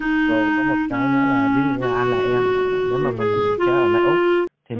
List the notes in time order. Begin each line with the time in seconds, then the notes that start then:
0.00 D#4
0.90 C#4
1.79 F#4
3.17 G#4
3.58 F4